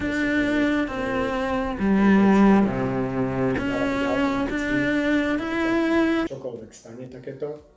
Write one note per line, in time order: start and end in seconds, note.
0.00 0.87 D4
0.87 1.77 C4
1.79 2.65 G3
2.65 3.55 C3
3.58 4.47 C#4
4.49 5.38 D4
5.38 6.27 E4